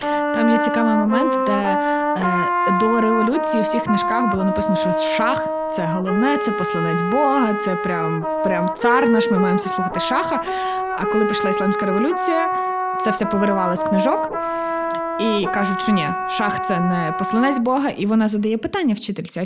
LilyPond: \new Staff \with { instrumentName = "trombone" } { \time 4/4 \tempo 4 = 109 d'2 c'4 d'4 | f'2 dis'4 f'4 | dis'2. gis'4~ | gis'2. dis'4 |
ais'4 gis'8 fis'8 e'4 fis'4 | gis'2 fis'2 | e'4 dis'4 e'2 | fis'1 | }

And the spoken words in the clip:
Там є цікавий момент, де е, до революції в всіх книжках було написано, що шах це головне, це посланець Бога, це прям прям цар наш. Ми маємо всі слухати шаха. А коли прийшла ісламська революція, це все повиривали з книжок. І кажуть, що ні, шах це не посланець Бога, і вона задає питання вчительці: а